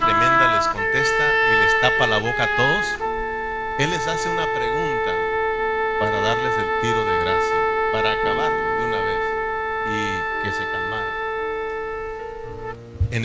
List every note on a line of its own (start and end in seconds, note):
0.00 0.74 E4
0.76 2.23 A4
2.23 2.98 G#4
2.99 12.74 A4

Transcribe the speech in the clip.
tremenda les contesta y les tapa la boca a todos. Él les hace una pregunta para darles el tiro de gracia, para acabarlo de una vez y que se calmara. En